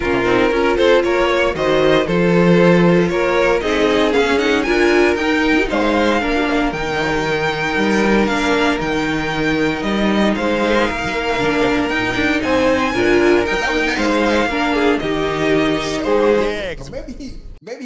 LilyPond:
<<
  \new Staff \with { instrumentName = "violin" } { \time 4/4 \tempo 4 = 116 ais'4. c''8 cis''4 dis''4 | c''2 cis''4 dis''4 | f''8 fis''8 gis''4 g''4 f''4~ | f''4 g''2. |
f''4 g''2 dis''4 | f''2. g''4 | gis''2 g''4 f''4~ | f''4 dis''2 c''4 | }
  \new Staff \with { instrumentName = "violin" } { \time 4/4 f'4 ais'8 a'8 ais'8 cis''8 c''4 | a'2 ais'4 gis'4~ | gis'4 ais'2 c''4 | ais'1~ |
ais'1 | c''4 ais'2. | c''4 ais'2 c''4 | ais'8 gis'8 g'2 gis'4 | }
  \new Staff \with { instrumentName = "viola" } { \time 4/4 cis'8 dis'8 f'2 fis'4 | f'2. dis'4 | cis'8 dis'8 f'4 dis'2 | d'4 dis'2. |
d'4 dis'2.~ | dis'2 d'4 dis'4~ | dis'4 f'4 dis'2 | d'4 dis'2. | }
  \new Staff \with { instrumentName = "cello" } { \time 4/4 ais8 c'8 cis'8 c'8 ais4 dis4 | f2 ais4 c'4 | cis'4 d'4 dis'4 gis4 | ais4 dis2 g4 |
ais4 dis2 g4 | gis4 ais2 dis'8 d'8 | c'4 d'4 dis'4 gis4 | ais4 dis2 gis4 | }
>>